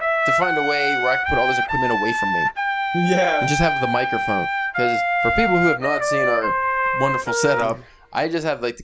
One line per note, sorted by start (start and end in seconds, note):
0.00 0.41 E5
0.41 1.25 F#5
1.25 1.67 G5
1.68 2.52 A5
2.55 4.74 G5
4.74 5.78 F5
5.80 6.00 D#5
6.00 6.42 D5
6.42 7.26 C5
7.26 7.68 A#4